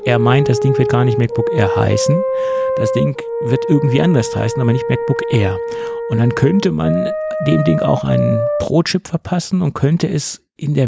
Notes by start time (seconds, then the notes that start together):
0.00 G#4
1.28 A#4
1.88 C5
3.15 A#4
6.80 D#5
8.06 D5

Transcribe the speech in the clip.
Er meint, das Ding wird gar nicht MacBook Air heißen. Das Ding wird irgendwie anders heißen, aber nicht MacBook Air. Und dann könnte man dem Ding auch einen Pro-Chip verpassen und könnte es in der